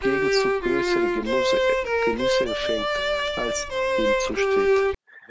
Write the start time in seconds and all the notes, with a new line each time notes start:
0.01 G4
0.61 F4
1.25 C5
1.84 A#4
2.18 C5
2.45 D5
3.69 C5
4.34 G4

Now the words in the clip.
Gegenzug größere Genüsse, Genüsse empfängt, als ihm zusteht.